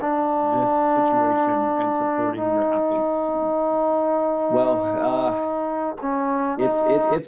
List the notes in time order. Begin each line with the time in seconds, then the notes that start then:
0.00 D4
2.36 D#4
6.01 C#4
6.58 D#4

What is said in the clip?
this situation and supporting your athletes. Well, uh, it's it, it's